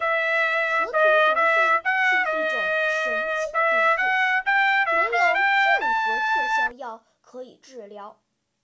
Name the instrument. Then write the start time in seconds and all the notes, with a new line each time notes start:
trumpet
0.00 E5
0.92 D#5
1.35 E5
1.84 F#5
2.25 D#5
3.53 E5
3.97 F#5
4.45 G5
4.86 E5
5.11 F5
5.34 G5
5.80 A5